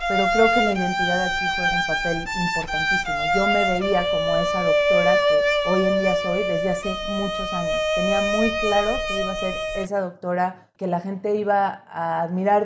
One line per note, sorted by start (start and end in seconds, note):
0.00 0.74 F5
0.74 2.25 G5
2.25 2.63 A5
2.67 3.05 G5
3.05 3.81 F5
3.81 6.82 D5
6.82 9.86 D#5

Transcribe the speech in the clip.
Pero creo que la identidad aquí juega un papel importantísimo. Yo me veía como esa doctora que hoy en día soy desde hace muchos años. Tenía muy claro que iba a ser esa doctora que la gente iba a admirar